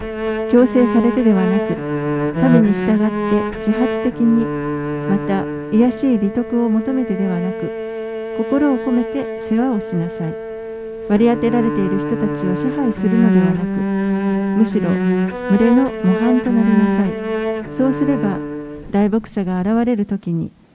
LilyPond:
\new Staff \with { instrumentName = "cello" } { \time 4/4 \tempo 4 = 102 a4 gis4 a4 d4 | e8 fis8 gis4 a4 d4~ | d2 a2~ | a1~ |
a2. d4~ | d2 fis4 g4~ | g4 fis4 b4 a4 | g4 a4 d2 | }